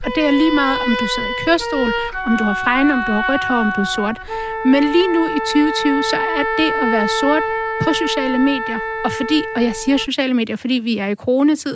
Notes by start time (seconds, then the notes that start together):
0.02 B4
1.59 A#4
2.12 F#4
4.28 A4